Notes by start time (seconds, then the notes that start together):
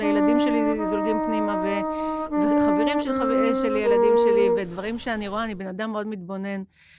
0.00 D4
0.76 D#4
2.29 D4
3.05 C4
3.82 A#3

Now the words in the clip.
הילדים שלי זולגים פנימה, ו, וחברים של, של ילדים שלי, ודברים שאני רואה, אני בן אדם מאוד מתבונן.